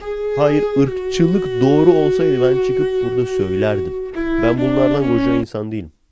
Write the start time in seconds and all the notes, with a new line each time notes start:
0.00 G#4
0.87 F#4
4.15 E4
4.57 D4
5.00 C#4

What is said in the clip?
Hayır ırkçılık doğru olsaydı ben çıkıp burada söylerdim. Ben bunlardan koca insan değilim.